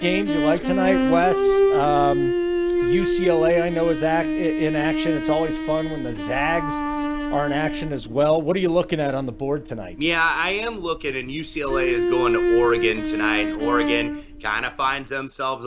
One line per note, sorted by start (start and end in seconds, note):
0.00 0.26 D#4
0.26 0.57 D4
0.62 1.21 C4
1.21 1.83 G4
1.84 3.68 F4
3.68 6.15 D#4
6.16 7.99 D4
7.99 11.69 D#4
11.69 12.93 F4
12.96 13.58 D#4
13.58 14.20 D4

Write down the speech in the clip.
games you like tonight, Wes. Um, UCLA, I know, is act, in action. It's always fun when the Zags are in action as well. What are you looking at on the board tonight? Yeah, I am looking, and UCLA is going to Oregon tonight. And Oregon kind of finds themselves